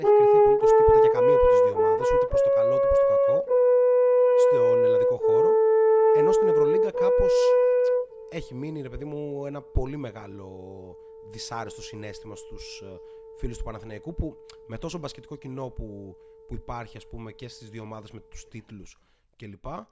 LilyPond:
\new Staff \with { instrumentName = "horn" } { \time 4/4 \tempo 4 = 104 gis'4 a'4 b'4 a'8 b'8 | cis''2 b'2~ | b'4 a'2. | b'2 a'2~ |
a'1~ | a'1~ | a'1~ | a'1 | }